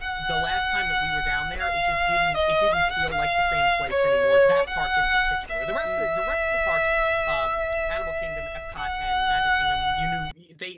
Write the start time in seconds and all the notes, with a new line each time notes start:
0.00 F#5
1.59 F5
2.34 D#5
2.72 F5
2.89 F#5
3.11 F5
3.90 C#5
4.66 F#5
5.49 E5
8.76 F#5